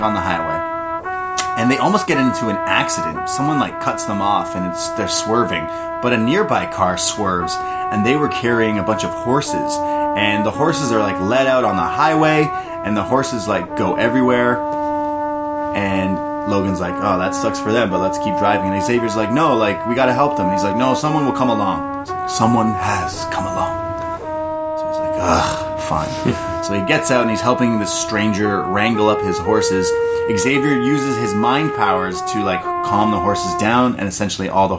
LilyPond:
\new Staff \with { instrumentName = "trombone" } { \time 4/4 \tempo 4 = 57 e'4 fis'4 e'4 fis'8 e'8~ | e'2. fis'4 | e'4 d'4 cis'4 fis'4 | e'4 d'2. |
cis'4 d'4 e'4 d'4 | cis'4 fis'4 e'4 dis'4~ | dis'4 e'2 fis'8 gis'8 | ais'4 gis'4. fis'8 f'4 | }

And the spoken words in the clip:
on the highway, and they almost get into an accident. Someone like cuts them off, and it's they're swerving, but a nearby car swerves, and they were carrying a bunch of horses, and the horses are like let out on the highway, and the horses like go everywhere, and Logan's like, "Oh, that sucks for them, but let's keep driving." And Xavier's like, "No, like we got to help them." And he's like, "No, someone will come along." It's like, "Someone has come along." So he's like, "Ugh, fine." so he gets out and he's helping this stranger wrangle up his horses. Xavier uses his mind powers to like calm the horses down, and essentially all the